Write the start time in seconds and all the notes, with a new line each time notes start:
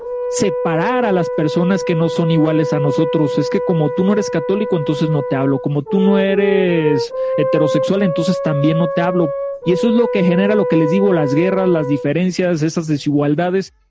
0.00 B4
5.86 A4
6.26 G#4
6.67 A#4
7.09 C5
7.93 C#5
9.61 B4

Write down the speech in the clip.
separar a las personas que no son iguales a nosotros. Es que como tú no eres católico, entonces no te hablo. Como tú no eres heterosexual, entonces también no te hablo. Y eso es lo que genera lo que les digo, las guerras, las diferencias, esas desigualdades.